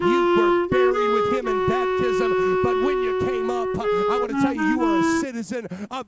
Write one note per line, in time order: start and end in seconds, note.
0.00 0.69 F4
0.69 0.92 F#4
0.92 1.40 G#4
1.42 3.80 F#4
3.80 4.28 G#4
4.28 4.52 C#4
4.55 4.76 D#4
4.76 5.24 E4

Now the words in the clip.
you were buried with him in baptism. But when you came up, I want to tell you, you are a citizen of